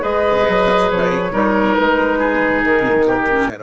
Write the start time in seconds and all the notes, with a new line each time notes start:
0.00 G#3 G#4 B4 D#5
0.48 F#3
0.90 F3 C#5
1.31 G3 D#4 A#4
1.74 G#3 B4
2.18 G#4
2.62 D#3 A#4
3.07 G4
3.30 C#4